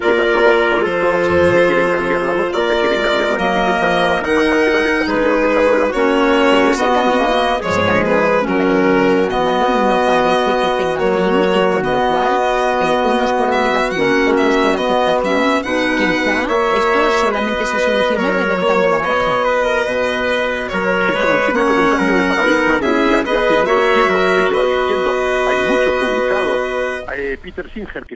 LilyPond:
<<
  \new Staff \with { instrumentName = "violin" } { \time 4/4 \tempo 4 = 71 d''4 c''2 d''4 | dis''4 fis''4 b'4 cis''4 | dis''4 cis''8 b'8 ais'4 dis''4~ | dis''4 cis''4 dis''2 |
e''8 fis''8 e''8 dis''8 e''8 fis''4 e''8~ | e''8 dis''4 cis''4 dis''4.~ | dis''8 cis''4 fis''4. e''8 dis''8 | e''4 dis''2. | }
  \new Staff \with { instrumentName = "trumpet" } { \time 4/4 ais'4 a'2 ais'4~ | ais'2 gis'4 fis'4~ | fis'4 gis'4 fis'2~ | fis'1~ |
fis'2~ fis'8 b'4 cis''8~ | cis''8 b'4 ais'8 cis''4 b'16 ais'16 b'8~ | b'8 ais'8 b'8 cis''8 ais'4 gis'8 b'8 | cis''8 ais'8 b'2. | }
  \new Staff \with { instrumentName = "clarinet" } { \time 4/4 f'1 | ais4 dis'2 cis'4 | b8 ais8 gis4 cis'4 b4~ | b4 fis4 b2~ |
b8 cis'4 b8 cis'8 dis'4 fis'8~ | fis'1~ | fis'4. cis'4 dis'8 e'8 gis'8 | fis'1 | }
  \new Staff \with { instrumentName = "bassoon" } { \time 4/4 ais4 f2 ais8 gis8 | fis8 f8 dis4 gis4 ais4 | b4 f4 fis4 b4~ | b4 ais4 b2~ |
b8 ais4 b4 b,4 ais8~ | ais8 b4 fis8 ais8 b4 b,8~ | b,8 fis8 gis8 ais8 fis8 b8 cis'8 b8 | ais8 fis8 b2. | }
>>